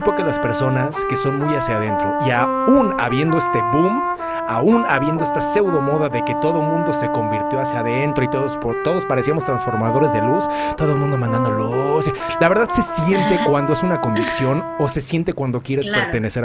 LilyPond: \new Staff \with { instrumentName = "trombone" } { \time 4/4 \tempo 4 = 128 d'2 g'4 e'4 | d'4 c'4. g'8 f'4~ | f'4 e'4 f'8 e'8 d'4 | cis'4 d'2.~ |
d'2~ d'8 g'4. | fis'4 d'2 g'4 | c'4 g'4 e'4 f'8 e'8 | d'4 e'2. | }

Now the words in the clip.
pocas las personas que son muy hacia adentro. Y aún habiendo este boom, aún habiendo esta pseudo moda de que todo mundo se convirtió hacia adentro y todos, todos parecíamos transformadores de luz, todo el mundo mandando luz. La verdad se siente cuando es una convicción o se siente cuando quieres pertenecer